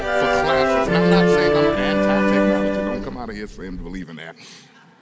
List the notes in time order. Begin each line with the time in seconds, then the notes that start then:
0.00 B3 G4 D5 F5
0.45 C4 C5 E5
0.67 B4
0.87 F3 F4 A4 D5
1.31 D3
1.52 E4
1.74 G3 D4 B4